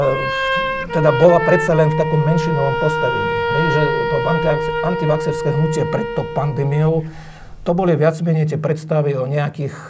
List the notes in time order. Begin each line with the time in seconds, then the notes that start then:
0.00 C5
0.88 A#4
1.27 A4
1.71 A#4